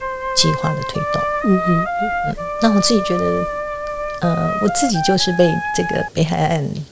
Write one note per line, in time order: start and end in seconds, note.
0.00 0.94 C5
0.94 1.40 D5
1.41 1.85 D#5
1.85 2.32 F5
2.36 4.21 D5
4.21 4.67 D#5
4.67 4.90 F5
4.93 5.17 G5
5.17 6.08 G#5